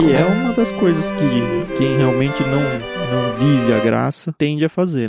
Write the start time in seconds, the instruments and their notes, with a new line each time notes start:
0.00 cello F3, viola A4, violin C5 F5
0.58 cello G3, viola G4, violin D5
1.07 violin B4
1.38 viola F4
1.66 cello C3, viola E4, violin G4 C5
2.23 cello A3, viola D4, violin C5 F5
2.49 viola C4
2.79 cello B3, viola G4, violin D5
3.36 cello C4, violin C5 D#5